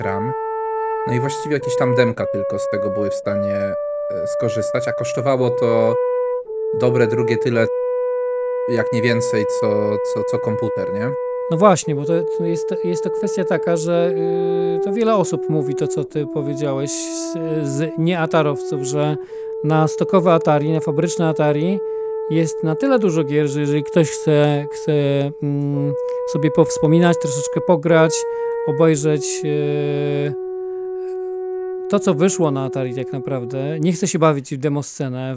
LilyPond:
\new Staff \with { instrumentName = "horn" } { \time 4/4 \tempo 4 = 56 a'4. b'8 cis''4 d''4~ | d''4 b'4 a'4 b'4~ | b'2. a'4~ | a'4 g'4 fis'4 e'4~ |
e'4 fis'4 a'2~ | a'1 | b'2 ais'4 fis'4~ | fis'1 | }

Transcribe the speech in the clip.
RAM. No i właściwie jakieś tam demka tylko z tego były w stanie e, skorzystać, a kosztowało to dobre drugie tyle, jak nie więcej, co, co, co komputer, nie? No właśnie, bo to jest, jest to kwestia taka, że yy, to wiele osób mówi to, co ty powiedziałeś z, z nieatarowców, że na stokowe Atari, na fabryczne Atari jest na tyle dużo gier, że jeżeli ktoś chce, chce mm, sobie powspominać, troszeczkę pograć, obejrzeć yy, to, co wyszło na Atari tak naprawdę, nie chce się bawić w demoscenę,